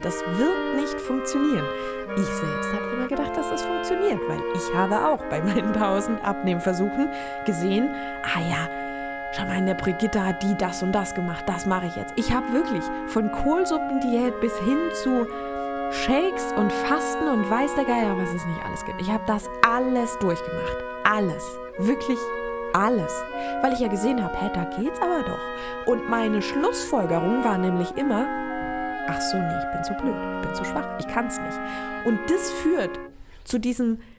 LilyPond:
<<
  \new Staff \with { instrumentName = "flute" } { \time 4/4 \tempo 4 = 58 dis''2. f''4 | cis''4 dis''4 f''2~ | f''2.~ f''8. gis''16~ | gis''8. f''4 dis''4 f''4 fis''16~ |
fis''8. gis''4 ais''4 dis''4~ dis''16~ | dis''4 cis''4 dis''8 f''8 fis''4 | gis''2 fis''4 gis''8 fis''8 | f''4 dis''2 cis''4 | }
  \new Staff \with { instrumentName = "oboe" } { \time 4/4 ais'4 c''4 cis''4 c''4 | ais'4 gis'2.~ | gis'1~ | gis'4.~ gis'16 c''4 cis''4~ cis''16~ |
cis''2~ cis''8. b'4~ b'16~ | b'4 cis''4 b'4 ais'4 | dis''4 cis''8 b'8 ais'4 gis'4~ | gis'4 ais'4 gis'2 | }
  \new Staff \with { instrumentName = "clarinet" } { \time 4/4 g'4. gis'8 ais'4 f'4~ | f'4 dis'4 cis'2~ | cis'2.~ cis'8. dis'16~ | dis'8. cis'4 gis'2 cis'16~ |
cis'8. f'4 fis'2~ fis'16~ | fis'1~ | fis'4 f'4 fis'4 dis'4 | cis'4. c'16 ais16 c'4 f'4 | }
  \new Staff \with { instrumentName = "bassoon" } { \time 4/4 dis'8 d'8 c'4 g4 a4 | ais4 c'4 cis'2 | cis2.~ cis8. c'16~ | c'8. cis'4 gis4 cis'4 ais16~ |
ais8. b8 ais8 gis8 fis8 b4~ b16~ | b4 ais4 b8 cis'8 dis'8 cis'8 | b4 cis'4 dis'4 c'4 | cis'4 fis4 gis4 cis4 | }
>>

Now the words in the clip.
Das wird nicht funktionieren. Ich selbst habe immer gedacht, dass das funktioniert, weil ich habe auch bei meinen tausend Abnehmversuchen gesehen, ah ja, schau mal, in der Brigitte hat die das und das gemacht, das mache ich jetzt. Ich habe wirklich von Kohlsuppendiät bis hin zu Shakes und Fasten und weiß der Geier, was es nicht alles gibt. Ich habe das alles durchgemacht. Alles. Wirklich alles. Weil ich ja gesehen habe, hä, da geht's aber doch. Und meine Schlussfolgerung war nämlich immer, ach so, nee, ich bin zu blöd, ich bin zu schwach, ich kann's nicht. Und das führt zu diesem